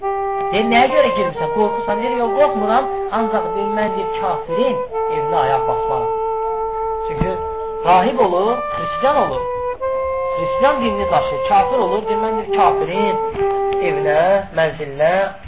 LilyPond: \new Staff \with { instrumentName = "saxophone" } { \time 4/4 \tempo 4 = 135 g'2 c''4 ais'4~ | ais'4 g'2 a'4~ | a'2 b'4 a'4~ | a'1~ |
a'2. d''4~ | d''4 b'4 c''2~ | c''2 b'4 a'4 | g'4 a'4 g'2 | }